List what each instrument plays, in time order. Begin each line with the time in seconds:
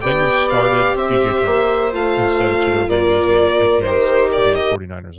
0.00 bassoon B3, viola G4 D5, violin G5
0.49 violin F5
0.94 bassoon C4, viola C5, violin E5
1.45 bassoon A#3
1.92 bassoon A3, viola F4, violin F5
2.88 bassoon A#3, viola A#4, violin D5
3.81 bassoon D#3, viola G4, violin C5
4.32 violin D5
4.54 violin D#5